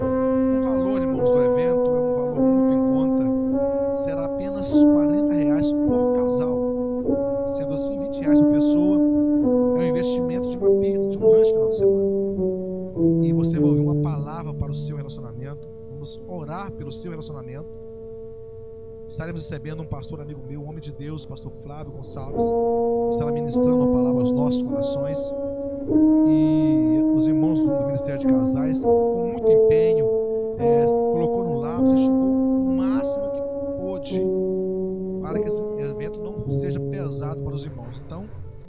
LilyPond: \new Staff \with { instrumentName = "tuba" } { \time 4/4 \tempo 4 = 51 c'4 b4 c'4 cis'4 | d'4 b4 cis'4 d'4 | b4 g8 a8 g8 fis8 e8 d8 | a1~ |
a2. ais4 | b4 cis'4 dis'4. cis'8 | c'8 ais8 a4 ais4 c'4 | cis'4 fis4 gis4 cis4 | }